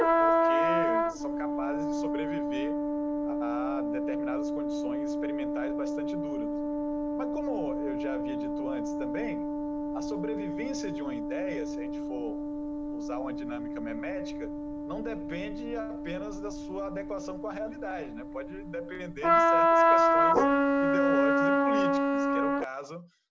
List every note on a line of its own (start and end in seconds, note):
0.00 1.13 E4
1.13 19.22 D4
19.22 20.36 E4
20.38 22.64 C#4